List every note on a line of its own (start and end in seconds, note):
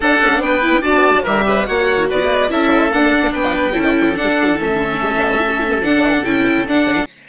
0.00 0.21 D4
0.00 0.62 D4
0.00 0.41 A4
0.00 0.42 F#5
0.21 0.41 C#4
0.41 0.81 B3
0.41 0.81 B4
0.41 0.83 G5
0.62 0.82 E4
0.81 1.23 D4
0.81 1.23 F#4
0.81 1.23 D5
0.81 1.24 A5
1.23 1.67 G3
1.23 1.66 G4
1.23 1.43 A#4
1.23 1.66 E5
1.46 1.67 B4
1.66 2.10 A#3
1.66 2.48 F#4
1.66 2.08 C#5
1.66 2.07 F#5
2.08 2.49 B3
2.08 2.50 B4
2.08 2.51 D5
2.48 2.91 C#4
2.48 2.90 E4
2.48 3.32 A4
2.48 2.91 E5
2.91 3.72 D4
2.91 3.34 D4
2.91 3.33 F#5
3.32 3.75 B3
3.32 3.73 B4
3.32 4.16 G5
3.72 4.16 C#4
3.72 4.14 E4
3.72 7.06 A4
4.15 4.56 D4
4.15 4.58 D4
4.15 4.58 F#5
4.58 5.83 A3
4.58 5.82 C#4
4.58 5.83 E5
5.82 6.23 D4
5.82 6.24 D4
5.82 6.24 F#5
6.24 6.66 C#4
6.24 6.65 E4
6.24 6.66 G5
6.67 7.06 D4
6.67 7.06 F#5